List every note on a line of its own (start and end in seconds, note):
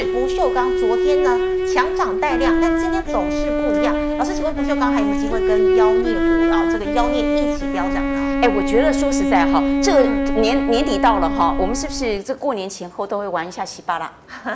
0.00 2.27 F#4
2.28 3.04 E4
3.06 4.55 D4
4.55 5.31 C#4
5.31 6.04 F#4
6.04 6.80 E4
6.84 7.58 D4
7.58 12.14 C#4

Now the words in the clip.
那不锈钢昨天呢强涨带量，但今天走势不一样。老师，请问不锈钢还有没有机会跟妖镍股啊这个妖镍一起飙涨呢？哎，我觉得说实在哈，这个年、嗯、年底到了哈，我们是不是这过年前后都会玩一下稀巴烂？